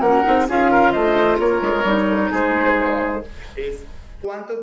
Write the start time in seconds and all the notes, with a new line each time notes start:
0.00 A#3 C#4 A#4 F#5
0.23 C4 D#4
0.48 C#4 F4 G#4 F5
0.71 A#4
0.91 A3 C5 D#5
1.39 A#3 A#4 C#5
1.61 G#3
1.83 G3 D#4
2.30 G#3 G#4 C5